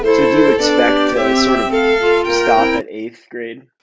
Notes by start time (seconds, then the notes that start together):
0.00 A3 E4 A4 C5
0.57 B3 D4 D5
0.85 G4
1.14 C4 E5
1.69 A3 A4 F5
1.99 F4
2.24 A#3 A#4 G5
2.54 C4 E4